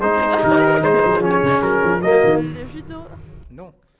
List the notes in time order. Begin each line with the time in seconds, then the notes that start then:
0.00 G#3 D#4 G#4 C5
0.41 D#3 G4 A#4
0.81 G#3 G#4 C5
1.05 F#3
1.19 F3 C#4 C#5
1.42 C#3
1.61 F#3 A#4
1.84 F3
2.00 F#3 A#3 F#4 D#5
2.23 D#3